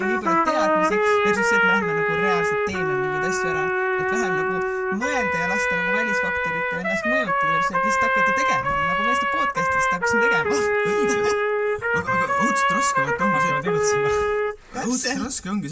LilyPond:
\new Staff \with { instrumentName = "trumpet" } { \time 4/4 \tempo 4 = 132 fis'8 e'8 dis'4 gis'4 ais'4 | gis'2 fis'2~ | fis'2. b'4~ | b'2. e''8 dis''8 |
cis''4 c''2 cis''4~ | cis''4 c''4 ais'4 gis'4~ | gis'2 ais'8 c''8 cis''4~ | cis''8 c''16 ais'16 c''4 gis'2 | }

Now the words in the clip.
nagu nii palju teadmisi versus see, et me lähme nagu reaalselt teeme mingeid asju ära. et vähem nagu mõelda ja lasta nagu välisfaktoritel ennast mõjutada versus et lihtsalt hakata tegema, no nagu me seda podcast'i lihtsalt hakkasime tegema. õige aga, aga õudselt raske vaata ongi see. hakkame tegutsema õudselt raske ongi